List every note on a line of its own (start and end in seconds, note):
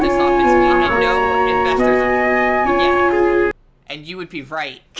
0.00 0.43 C#4
0.00 0.88 F4
0.00 1.76 C#5
0.00 0.88 G#5
0.43 0.87 B3
0.89 1.76 A#3
0.89 2.65 F#4
0.89 1.78 A#5
1.76 2.64 B3
1.76 2.65 D#5
1.76 3.51 G#5
2.64 3.51 C#4
2.64 3.51 F4
2.64 3.10 C#5
3.12 3.51 G#4